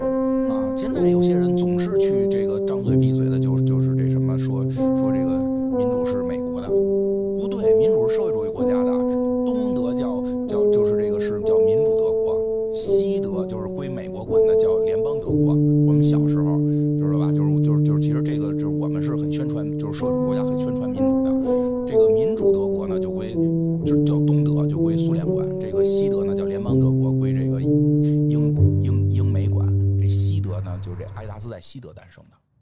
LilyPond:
\new Staff \with { instrumentName = "tuba" } { \time 4/4 \tempo 4 = 63 c'4 f4 g4 c4~ | c4 c'4 b4 g4 | a4 b2 gis4 | a4. g8 fis4 a4 |
d1~ | d4 b4 c'8 b8 a8 g8 | fis8 e8 d4 e8 fis8 g4 | c4 d4 g,2 | }